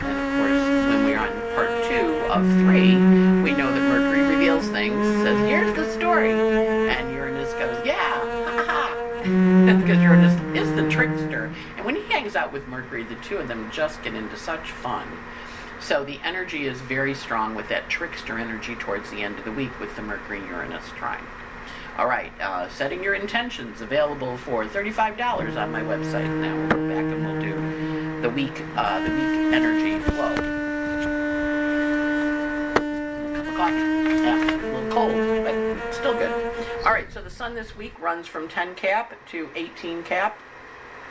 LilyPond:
\new Staff \with { instrumentName = "cello" } { \time 4/4 \tempo 4 = 52 cis'4 ais4 fis4 cis'4 | gis4 a4 ais2 | fis8 f8 dis4 ais2~ | ais1~ |
ais1~ | ais2 dis2~ | dis4 dis'4 d'2~ | d'4 dis'4 a4 ais4 | }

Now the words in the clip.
And of course, when we're on part two of three, we know that Mercury reveals things, says, here's the story. And Uranus goes, yeah, ha ha. Because Uranus is the trickster. And when he hangs out with Mercury, the two of them just get into such fun. So the energy is very strong with that trickster energy towards the end of the week with the Mercury Uranus trine. All right, uh, setting your intentions available for $35 on my website. Now we'll go back and we'll do the week uh, the week energy flow. A little cup of coffee. Yeah, a little cold, but still good. All right, so the sun this week runs from 10 cap to 18 cap.